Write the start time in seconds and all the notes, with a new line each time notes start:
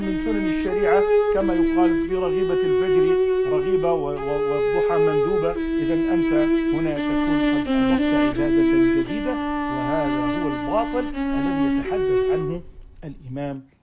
0.00 D#4
0.67 G#4
1.40 E4
2.08 F#4
4.16 G#4
5.55 E4
6.96 D4
7.66 C4
7.98 D4
8.35 E4
9.07 D4
11.13 C#4
11.84 F#4